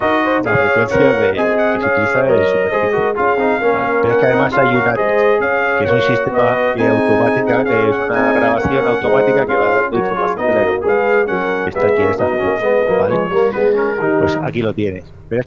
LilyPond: <<
  \new Staff \with { instrumentName = "trumpet" } { \time 4/4 \tempo 4 = 133 dis''4 f''4 fis''4 gis''8 fis''8 | f''4 dis''2 f''4~ | f''4 fis''4 f''4 dis''4 | f''4 fis''4 dis''4 gis''4~ |
gis''8 fis''8 f''8 fis''8 gis''4 fis''4~ | fis''4 f''4 cis''4 dis''4 | f''4 fis''4 e''4 dis''4~ | dis''4 cis''4 b'8 ais'4. | }
  \new Staff \with { instrumentName = "horn" } { \time 4/4 ais'8 c''8 cis''2 dis''4 | cis''2 c''8 ais'8 gis'4 | ais'2 gis'8 ais'8 c''4 | cis''2 b'4 gis'4~ |
gis'2. ais'4 | c''4 gis'4 ais'8 gis'8 fis'4 | b'4 ais'4 gis'4 fis'4 | b'4. ais'8 gis'4 g'4 | }
  \new Staff \with { instrumentName = "trombone" } { \time 4/4 fis'4 gis'4 ais'4 gis'4~ | gis'4 ais'4 gis'8 fis'8 f'8 dis'8 | cis'4. dis'8 f'8 fis'8 gis'4~ | gis'4 fis'2 dis'4~ |
dis'4 cis'4 dis'4 cis'4 | dis'4 f'4 fis'8 f'8 dis'4 | gis'4 cis'4 b8 cis'8 dis'8 cis'8 | b8 ais8 gis8 ais8 b8 cis'8 dis'4 | }
  \new Staff \with { instrumentName = "tuba" } { \time 4/4 dis'4 cis'4 c'8 ais8 c'4 | cis'4 fis4 gis4 cis'8 c'8 | ais4. c'8 cis'4 gis4 | cis'4 ais4 b4 c'4~ |
c'4 cis'4 c'4 ais4 | gis4 cis'4 fis4 b8 ais8 | gis4 fis4 gis8 ais8 b8 ais8 | gis8 fis8 f8 g8 gis4 dis4 | }
>>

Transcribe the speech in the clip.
la frecuencia que se utiliza en superficie. ¿Vale? Pero es que además hay un ATIS, que es un sistema que automática, es una grabación automática que va dando información del aeropuerto. Está aquí en esta frecuencia. ¿Vale? Pues aquí lo tienes. Pero es